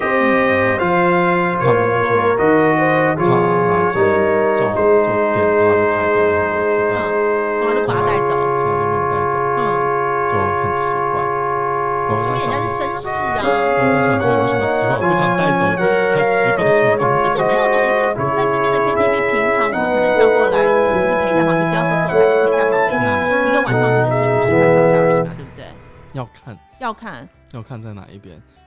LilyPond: <<
  \new Staff \with { instrumentName = "trumpet" } { \time 4/4 \tempo 4 = 76 dis''4 f''4 cis''4 dis''4 | cis''2 c''2~ | c''2 cis''2~ | cis''1~ |
cis''8 dis''8 f''4 fis''4 gis''4 | fis''8 f''8 dis''8 cis''8 dis''4 cis''4 | e''4 fis''4 gis''2 | fis''8 gis''16 a''16 gis''4 fis''8 e''4. | }
  \new Staff \with { instrumentName = "horn" } { \time 4/4 c''2~ c''8 ais'4 c''8 | gis'4 ais'4 gis'2~ | gis'1~ | gis'1~ |
gis'4 cis''2.~ | cis''2 c''4 gis'4~ | gis'4 b'2~ b'8 cis''16 dis''16 | cis''4 b'4 a'8 gis'4. | }
  \new Staff \with { instrumentName = "trombone" } { \time 4/4 g'4 f'2 fis'4 | f'4 dis'2.~ | dis'2 f'2~ | f'1~ |
f'8 fis'8 gis'4 cis'8 dis'8 f'8 cis'8 | ais'4 dis'8 f'8 fis'4 e'4~ | e'4 dis'4 e'2~ | e'4. cis'8 dis'4 b4 | }
  \new Staff \with { instrumentName = "tuba" } { \time 4/4 c'4 f4 ais4 dis4 | f4 g4 gis2~ | gis2 cis2~ | cis1~ |
cis4 cis'8 c'8 ais4 f4 | fis4 gis2 cis4 | cis'4 b8 a8 gis8 fis8 e4 | a4 b4 b,4 e4 | }
>>